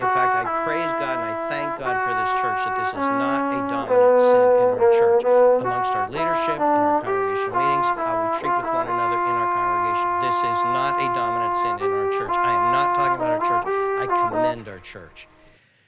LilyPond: \new Staff \with { instrumentName = "trombone" } { \time 4/4 \tempo 4 = 132 fis'4 e'2. | fis'2~ fis'8 cis'4.~ | cis'8 b2 ais4 b8~ | b8 fis'4 e'4 d'4 g'8~ |
g'8 f'4 e'4 f'8 e'8 f'8~ | f'1~ | f'2 g'4 f'4~ | f'4 dis'8 f'8 g'4 f'8 dis'8 | }